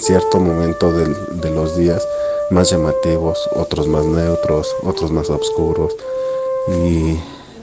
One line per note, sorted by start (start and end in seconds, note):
0.02 0.46 A4
0.46 1.38 D5
1.38 1.84 C#5
1.85 2.53 D5
2.53 3.22 C5
3.22 3.68 D5
3.73 4.17 A4
4.17 4.61 D5
4.61 4.84 C5
4.85 5.08 G4
5.09 6.00 A4
6.00 6.92 C5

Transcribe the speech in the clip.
cierto momento del- de los días más llamativos, otros más neutros, otros más oscuros. Y,